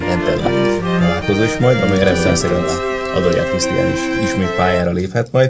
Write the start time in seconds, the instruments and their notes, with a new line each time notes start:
0.00 cello A#3, viola D4, violin F4 A#4
0.18 cello A3, violin C5
0.39 cello G3, viola F4, violin A#4 D5
0.77 cello F3, viola G4, violin C5
0.84 violin D#5
1.01 viola G#4, violin D5 F5
1.20 cello D#3, viola A#4, violin D#5 G5
1.60 cello A#3, violin D5 F5
1.99 cello B3, viola G4, violin G5
2.39 cello C4, violin C5 E5
3.61 viola E4, violin G5
4.41 viola A4, violin E5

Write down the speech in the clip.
Entella találkozó is majd, amely remények szerint Adorján Krisztián is ismét pályára léphet majd.